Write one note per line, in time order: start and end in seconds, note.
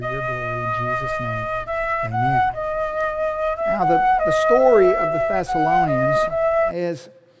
0.01 1.66 D#5
1.66 2.08 E5
2.11 2.53 F#5
2.53 3.56 D#5
3.56 3.77 E5
3.78 4.18 F#5
4.18 4.58 D#5
4.58 5.42 E5
5.46 5.86 F#5
5.86 6.28 D#5
6.29 6.71 E5